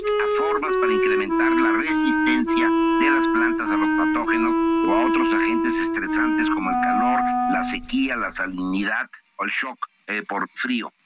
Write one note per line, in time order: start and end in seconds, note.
0.00 0.60 G#4
0.64 1.24 F#4
1.26 1.83 E4
1.83 2.43 D#4
2.43 3.60 E4
3.60 4.20 D#4
4.22 6.02 E4
6.02 6.60 D#4
6.60 7.80 B3